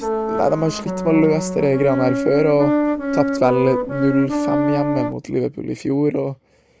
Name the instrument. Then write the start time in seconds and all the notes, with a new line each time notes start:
bassoon
0.00 A3
0.43 G#3
0.84 F#3
1.69 C#4
2.57 D4
2.98 C#4
3.41 B3
3.88 C#4
4.28 D4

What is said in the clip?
Nei, de har slitt med å løse de greiene her før, og tapt vel 0-5 hjemme mot Liverpool i fjor, og